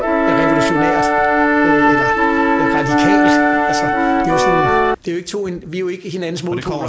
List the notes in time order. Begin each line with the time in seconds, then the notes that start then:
0.00 E4 A4 E5
0.06 C#4
0.73 D4 F#5
1.46 A5
2.14 C#4 E4
2.85 D4 F#5
3.90 C#4 E4
4.26 B3 F#4 D5
4.64 A3